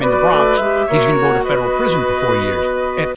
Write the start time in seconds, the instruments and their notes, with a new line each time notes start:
0.00 bassoon B3, clarinet F#4, oboe B4, flute D5
0.32 bassoon A3
0.56 bassoon G#3, clarinet G4, flute E5
0.86 bassoon A#3, clarinet F#4, oboe C#5
1.20 flute F#5
1.43 bassoon B3, oboe B4, flute D#5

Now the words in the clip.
in the Bronx, he's going to go to federal prison for four years. If